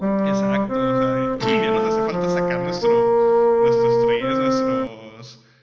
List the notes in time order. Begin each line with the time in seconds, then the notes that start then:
0.00 G3
0.67 C4
1.40 A3
2.10 F3
2.80 A#3
4.19 C4